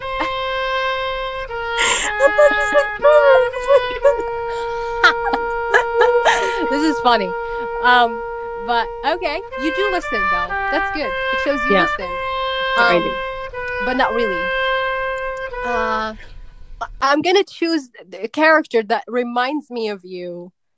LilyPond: \new Staff \with { instrumentName = "oboe" } { \time 4/4 \tempo 4 = 120 c''2. ais'4 | gis'2 ais'4 b'4 | ais'1~ | ais'1~ |
ais'2. c''4 | d''4 g'4 c''4 d''4 | c''2. b'4 | c''2. b'4 | }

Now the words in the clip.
I thought you said girl. Oh my this is funny. Um, but okay, you do listen though. That's good. It shows you Yeah. listen. Um, but not really. Uh, I'm gonna choose a character that reminds me of you.